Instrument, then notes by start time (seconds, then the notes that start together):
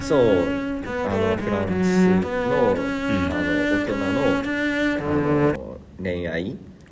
cello
0.00 C#4
0.85 B3
1.10 A3
1.39 G#3
1.69 F#3
2.22 B3
2.76 C#4
3.31 D4
3.90 C#4
4.44 D4
4.99 D3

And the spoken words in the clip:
そうあのフランスの,、うん。あの大人のあの恋愛っ